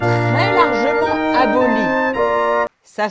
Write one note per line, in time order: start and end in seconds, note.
0.00 0.50 A#2
0.00 1.06 D4
0.00 1.62 A#4
0.00 1.05 F5
0.54 1.07 A#3
1.05 2.13 D#4
1.05 1.33 D#4
1.05 1.58 G5
1.33 1.59 D4
1.59 2.14 C4
1.59 2.15 C5
1.59 2.13 A5
2.13 2.67 A#3
2.13 2.67 F4
2.13 2.67 D5
2.13 2.67 A#5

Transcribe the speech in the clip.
très largement abolie. Sa